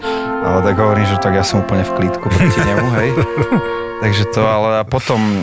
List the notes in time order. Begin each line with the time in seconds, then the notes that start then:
0.00 A3 C4 F4 A4
0.38 A#3
0.74 C4 E4 G4
1.10 C3 A#3
1.46 F3 A3 C4 F4
2.18 F4 A4 C5
2.92 A#3 A#4 C#5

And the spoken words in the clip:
Ale tak hovorím, že tak ja som úplne v klítku proti nemu, hej. Takže to, ale potom